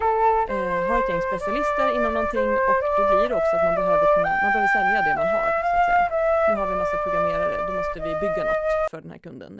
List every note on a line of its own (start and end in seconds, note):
0.00 0.47 A4
0.48 1.40 C5
1.40 2.33 D5
2.35 2.81 C5
2.81 3.28 D5
3.29 3.76 E5
3.76 4.23 D5
4.23 5.16 G5
5.16 5.62 E5
5.62 6.09 F5
6.10 6.55 E5
6.55 7.95 D5
7.98 8.88 D#5